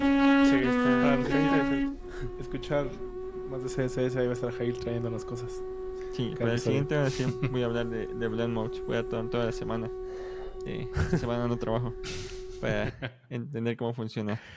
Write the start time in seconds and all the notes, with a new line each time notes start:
0.00 C#4
0.63 B3
1.30 C#4
1.93 F#4